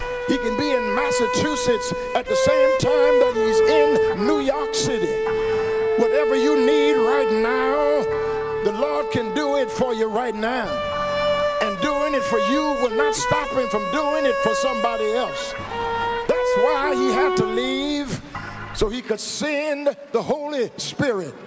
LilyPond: \new Staff \with { instrumentName = "violin" } { \time 4/4 \tempo 4 = 107 b'1 | c''4 b'4 a'4. gis'8 | a'1~ | a'1~ |
a'2. d''4~ | d''4 cis''2 a'8 b'8 | cis''1 | ais'4 b'4 fis'2 | }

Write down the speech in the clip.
He can be in Massachusetts at the same time that he's in New York City. Whatever you need right now, The Lord can do it for you right now. And doing it for you will not stop him from doing it for somebody else. That's why he had to leave so he could send the Holy Spirit.